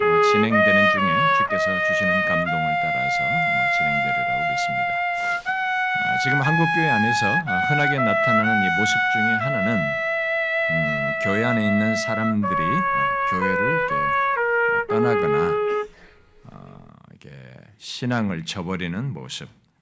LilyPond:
\new Staff \with { instrumentName = "trumpet" } { \time 4/4 \tempo 4 = 121 gis'4 dis''4 cis''4 dis''4~ | dis''4 f''2.~ | f''2. fis''4~ | fis''4 gis''2 fis''4 |
e''4 fis''2 e''4~ | e''1~ | e''4 cis''2 b'4 | cis''4 ais'4 gis'2 | }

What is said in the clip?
어, 진행되는 중에 주께서 주시는 감동을 따라서 아마 진행되리라고 믿습니다. 아, 지금 한국 교회 안에서 어, 흔하게 나타나는 이 모습 중에 하나는 음, 교회 안에 있는 사람들이 교회를 이렇게 떠나거나 이렇게 신앙을 저버리는 모습